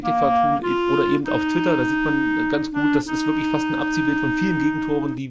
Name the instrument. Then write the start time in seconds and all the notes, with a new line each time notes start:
clarinet
0.02 A#3
0.61 F4
1.22 D#4
2.72 D4
3.05 D#4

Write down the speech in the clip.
TV tun oder eben auf Twitter. Da sieht man ganz gut, das ist wirklich fast ein Abziehbild von vielen Gegentoren, die